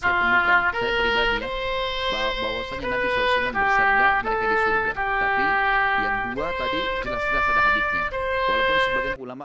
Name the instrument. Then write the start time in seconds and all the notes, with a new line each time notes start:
oboe
0.02 F4
0.73 A#4
1.41 C5
2.82 B4
3.53 G4
4.24 A4
4.95 G4
6.36 C5
7.05 D5
8.11 C5